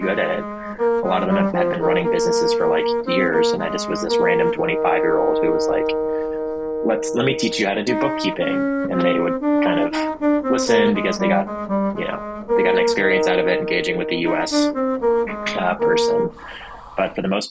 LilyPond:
\new Staff \with { instrumentName = "bassoon" } { \time 4/4 \tempo 4 = 118 gis4. ais8 gis8 g8 f8 dis8 | ais2 c'8 ais8 gis4 | ais4 dis2.~ | dis2.~ dis8 dis'8~ |
dis'8 cis'4 c'4 d'4 dis'8 | d'8 c'8 ais8 gis8 g8 gis8 g8 gis8~ | gis8 ais4 dis2~ dis8 | dis'8 d'8 c'8 ais8 gis4 ais4 | }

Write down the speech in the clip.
good at it. A lot of them have, have been running businesses for like years. And I just was this random 25 year old who was like, let's let me teach you how to do bookkeeping. And they would kind of listen because they got you know they got an experience out of it engaging with the us uh, person. But for the most